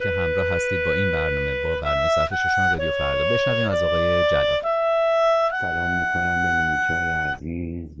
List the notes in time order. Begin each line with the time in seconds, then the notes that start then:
0.00 B4
1.83 E5
2.30 F#5
2.78 C#5
3.70 D5
4.62 E5
5.51 F#5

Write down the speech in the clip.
که همراه هستید با این برنامه. با برنامه ساعت ششم رادیو فردا بشنویم از آقای جلال. سلام می‌کنم به نیوشای عزیز